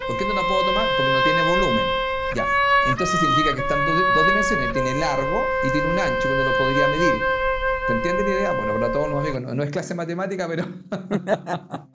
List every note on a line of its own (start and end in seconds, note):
0.00 2.35 C5
2.36 2.95 C#5
2.96 3.56 D#5
3.56 4.74 C#5
4.74 9.34 C5